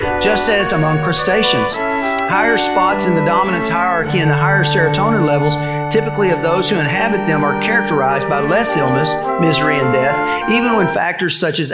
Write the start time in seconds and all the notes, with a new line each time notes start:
0.00 B3 D4 F#4 B4
0.56 A#3 F#4 C#5
1.14 B3 D5
1.42 B4
1.71 C#4 E4 A4 E5
2.01 G4
2.28 D4 F#4 F#5
2.88 G3 B4 E5
3.43 A3 C#4 A4
4.04 D3 D4 F#5
6.93 G3 A#4 G5
8.06 G4 D5
8.35 A3 A4
8.62 A#3 D4 G4
9.23 C4 E5
9.54 C4
9.80 A3 A4 F5
10.09 D4 F4
10.38 A#3 A#4 G5
10.64 C4 E4